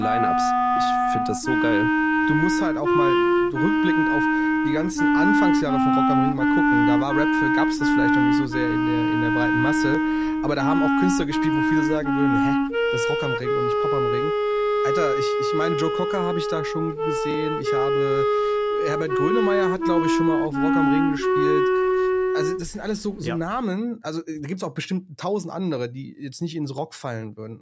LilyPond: \new Staff \with { instrumentName = "clarinet" } { \time 4/4 \tempo 4 = 85 b2 dis'2 | f'4 dis'2 d'4 | c'4 d'4 dis'4 d'4 | dis'2. cis'4 |
dis'4 cis'4 ais'4 gis'4~ | gis'1 | a'4 gis'2 fis'4 | e'4 cis'4 fis'2 | }